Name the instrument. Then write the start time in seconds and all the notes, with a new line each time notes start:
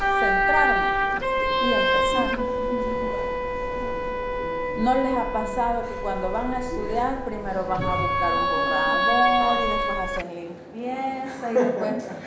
oboe
0.00 G4
1.21 C5
2.37 B4
7.79 C#5